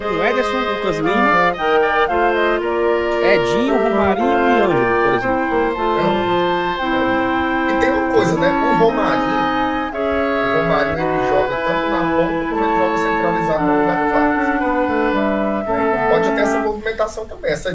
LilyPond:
<<
  \new Staff \with { instrumentName = "flute" } { \time 4/4 \tempo 4 = 115 dis''2 f''4 g''4 | f''8 dis''8 d''2 e''4 | f''4 g''2 a''4~ | a''4 g''2. |
a''4 gis''2 e''4~ | e''4 fis''4 gis''2 | a''2 fis''2~ | fis''4 e''2. | }
  \new Staff \with { instrumentName = "oboe" } { \time 4/4 c''2 d''4 dis''8 d''8 | c''4 ais'2. | c''4 d''4 c''2~ | c''1 |
cis''4 dis''2 cis''4~ | cis''4 b'2. | cis''2 a'2 | b'2 a'4. g'8 | }
  \new Staff \with { instrumentName = "clarinet" } { \time 4/4 gis'2. ais'4 | f'2. g'4 | f'2 e'4 f'4~ | f'4 e'2.~ |
e'4 dis'2 gis'4~ | gis'4 fis'4 e'2~ | e'2 d'2~ | d'2 cis'8 b8 cis'4 | }
  \new Staff \with { instrumentName = "bassoon" } { \time 4/4 gis2 g8 f8 dis4 | a4 ais2 a8 g8 | a4 ais4 c'8 ais8 a8 g8 | f4 c'2. |
cis'4 c'2 cis'4~ | cis'4 dis'4 e'4 e4 | a2 d4 d'8 cis'8 | b8 a8 g4 a2 | }
>>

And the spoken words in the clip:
com Ederson, Lucas Lima, Edinho, Romarinho e Ângelo, por exemplo, entendeu? É uma. É uma. E tem uma coisa, né? O Romarinho, o Romarinho ele joga tanto na ponta como ele joga centralizado no lugar do Vargas. Né? Então pode ter essa movimentação também, essa